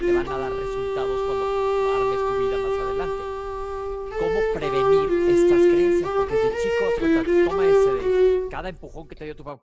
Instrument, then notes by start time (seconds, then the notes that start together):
viola
0.00 F4
0.26 G4
4.11 A4
4.61 G4
5.08 F4
6.04 G4
6.29 A4
6.53 A#4
7.00 E4
7.25 F4
7.50 G4
8.01 F#4